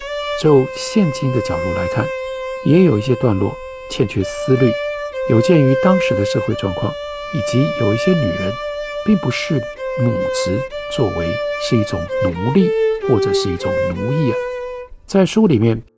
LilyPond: \new Staff \with { instrumentName = "violin" } { \time 4/4 \tempo 4 = 129 d''4 c''2.~ | c''1~ | c''4 d''2 c''4~ | c''2 d''2~ |
d''1~ | d''4 c''2 d''4~ | d''2 c''8 ais'8 a'4 | g'4~ g'16 c''8. b'2 | }